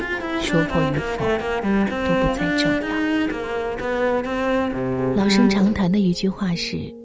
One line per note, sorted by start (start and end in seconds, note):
0.00 0.21 F4
0.21 0.44 E4
0.47 0.69 D4
0.69 0.93 C4
0.97 1.19 A#3
1.19 1.39 A3
1.39 1.62 A#3
1.62 1.86 G3
1.90 2.37 C4
2.37 2.81 D4
2.81 3.29 D#4
3.30 3.78 A#3
3.80 4.24 B3
4.24 4.72 C4
4.73 5.18 C3
5.18 5.65 G3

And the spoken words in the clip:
说破与否都不再重要。老生常谈的一句话是：